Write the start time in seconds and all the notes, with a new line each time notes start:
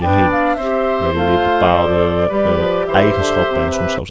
0.00 B3 D4 D5 G5
0.31 F5
0.55 C4 C5 E5
0.61 G4
1.14 A3 F4 F5
1.71 F3 A4 D5
2.28 G3 G4 B4
2.58 F3
2.86 E3 C5 E5
3.18 D3
3.47 C3
3.71 B4